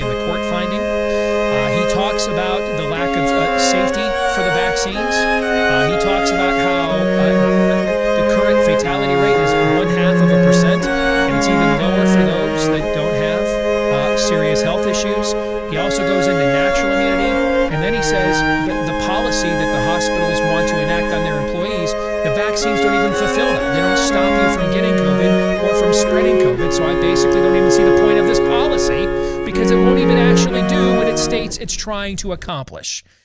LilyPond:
<<
  \new Staff \with { instrumentName = "violin" } { \time 4/4 \tempo 4 = 61 dis''2. f''4 | fis''4 gis''8 fis''8 f''4 dis''4~ | dis''4 f''4 cis''4 fis''8 f''8 | dis''1 |
f''2 g''4 gis''4~ | gis''2 dis''4 f''8 fis''16 gis''16 | fis''8 f''8 dis''2 cis''4~ | cis''2 ais'4 dis''4 | }
  \new Staff \with { instrumentName = "violin" } { \time 4/4 c''2. cis''4~ | cis''4 dis''4. cis''4. | c''4 cis''2.~ | cis''4 c''2. |
cis''4. c''8 ais'4 c''4~ | c''2. cis''4~ | cis''2 c''4 gis'4~ | gis'2 fis'8 gis'8 fis'4 | }
  \new Staff \with { instrumentName = "viola" } { \time 4/4 gis'1 | ais'4 gis'2 ais'4 | gis'2. cis'4 | ais'4 gis'2.~ |
gis'4 cis'4 dis'2~ | dis'2 gis'2 | cis'4 ais'4 gis'8 fis'8 f'4~ | f'2 cis'4 ais4 | }
  \new Staff \with { instrumentName = "cello" } { \time 4/4 gis2. cis'8 c'8 | ais4 c'4 cis'4 fis4 | gis4 cis8 dis8 f4 ais8 gis8 | fis8 dis8 gis2. |
cis'4 ais4 dis4 gis4~ | gis2. cis'8 c'8 | ais8 gis8 fis4 gis4 cis4~ | cis2 fis8 f8 fis8 dis8 | }
>>